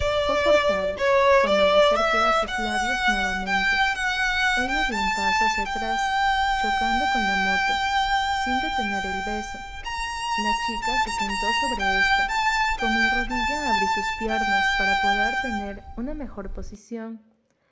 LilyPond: \new Staff \with { instrumentName = "violin" } { \time 4/4 \tempo 4 = 122 d''2 cis''4 d''4 | e''4 fis''2 g''4 | fis''4. g''8 a''4. g''8~ | g''1~ |
g''1 | ais''2 a''8 ais''16 a''16 ais''4 | g''4 a''4 g''4 a''4~ | a''4 g''2. | }